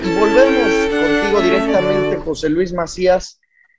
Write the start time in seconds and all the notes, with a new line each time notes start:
0.00 C#4 E4 A4 A5
0.45 G5
0.90 D4 F#5
1.34 A3 C#4 E5
1.67 D5
1.75 D3 F#4